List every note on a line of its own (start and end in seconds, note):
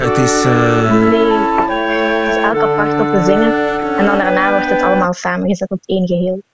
0.00 0.84 D4
0.00 0.86 F#4
0.00 1.67 A4
0.00 0.82 D5
0.82 1.69 C#4
0.82 2.54 E4
0.82 1.24 E5
1.29 1.68 A5
1.68 2.52 A3
1.68 2.51 C#5
1.68 2.53 G5
2.51 3.37 D3
2.51 5.06 D4
2.51 4.20 A4
2.51 4.21 F#5
3.39 3.81 D4
3.82 4.24 C#4
4.21 5.06 B3
4.21 5.06 B4
4.21 5.05 G5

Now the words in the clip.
Het is... eh, Nee, het is elk apart dat we zingen. En dan daarna wordt het allemaal samengezet tot één geheel.